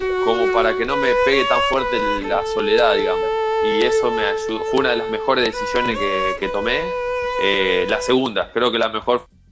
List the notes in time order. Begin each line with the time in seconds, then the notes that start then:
0.00 F#4
0.89 B4
1.31 C#5
1.76 B4
2.23 A4
5.52 B4
5.94 C#5
6.41 B4